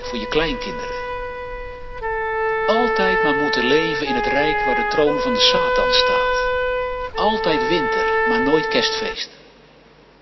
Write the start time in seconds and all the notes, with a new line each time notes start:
0.00 B4
2.01 A4
4.04 G#4
5.06 B4
7.13 A4